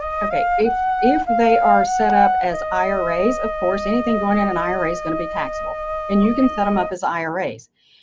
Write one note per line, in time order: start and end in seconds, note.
0.00 0.30 D#5
0.30 0.61 F5
0.63 1.24 F#5
1.25 1.85 F5
1.85 2.46 F#5
2.50 6.92 D#5